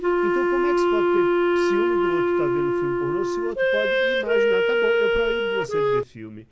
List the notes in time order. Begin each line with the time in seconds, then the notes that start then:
0.00 F4
3.55 C5
4.25 A#4
5.68 G#4